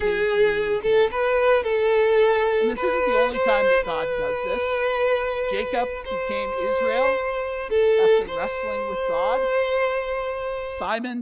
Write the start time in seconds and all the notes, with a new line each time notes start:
0.00 G#4
0.83 A4
1.11 B4
1.63 A4
2.76 B4
3.33 C5
3.83 B4
6.04 C5
7.69 A4
8.27 C5